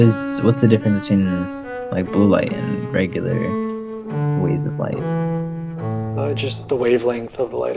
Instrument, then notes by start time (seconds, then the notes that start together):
double bass
0.00 C#4
0.80 D4
1.23 C#4
1.63 B3
2.06 A3
2.49 G#3
3.31 A3
4.10 D3
4.99 E3
5.80 A2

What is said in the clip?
is what's the difference between like blue light and regular waves of light? Uh, just the wavelength of the light